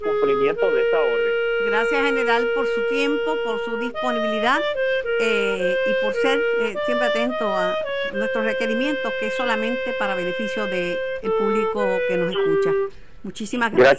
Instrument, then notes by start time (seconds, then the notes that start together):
clarinet
0.00 G#4
0.55 A#4
3.93 D#5
4.53 D5
4.75 C5
5.04 A#4
5.58 C5
6.14 A#4
6.74 D5
7.28 D#5
7.84 C#5
8.12 C5
11.22 A4
11.75 B4
12.33 G4